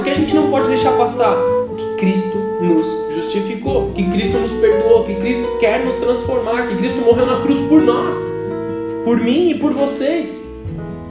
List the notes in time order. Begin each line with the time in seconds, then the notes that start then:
0.00 F#4
0.29 G4
0.55 A4
1.13 B4
1.67 A4
3.63 G4
3.94 F4
4.20 G4
4.49 A4
5.05 A#4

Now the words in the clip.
O que a gente não pode deixar passar? Que Cristo nos justificou, que Cristo nos perdoou, que Cristo quer nos transformar, que Cristo morreu na cruz por nós, por mim e por vocês.